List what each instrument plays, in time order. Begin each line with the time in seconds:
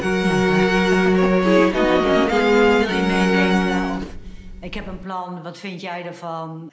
0.00 cello F#3, viola F#4, violin A#4 F#5
1.15 violin C#5
1.42 viola E4, violin G#4
1.71 cello B3, viola D#4, violin F#4 D#5
2.00 cello A#3, viola C#4
2.29 cello G#3, viola B3, violin G#4 F5
2.85 cello F#3, viola C#4, violin A#4 F#5